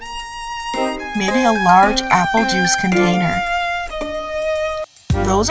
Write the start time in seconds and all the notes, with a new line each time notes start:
0.00 A#5
0.99 G#5
1.98 G5
2.91 F5
3.90 D#5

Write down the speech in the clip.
Maybe a large apple juice container. Those